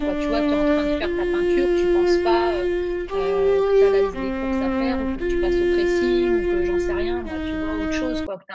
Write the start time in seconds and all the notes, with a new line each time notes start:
0.00 D4
1.01 F4
3.09 G4
4.13 C4
5.20 F4
7.25 D#4